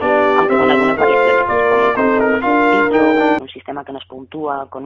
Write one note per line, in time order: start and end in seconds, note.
0.00 0.49 B3
0.00 0.48 D4
0.00 0.98 G4
0.00 0.49 D5
0.48 0.97 C4
0.48 0.97 E5
0.97 1.45 A3
0.97 1.95 F4
0.97 1.48 C5
0.97 1.45 F5
1.47 1.95 A#3
1.47 1.95 A#4
1.47 1.96 D5
1.95 2.44 C4
1.95 2.41 D#4
1.95 2.42 A4
1.95 2.19 C5
2.19 2.41 A#4
2.41 2.91 D4
2.41 2.89 F4
2.41 3.39 A#4
2.41 2.89 F5
2.90 3.15 D#4
2.90 3.39 D#4
2.90 3.39 G5
3.18 3.39 D4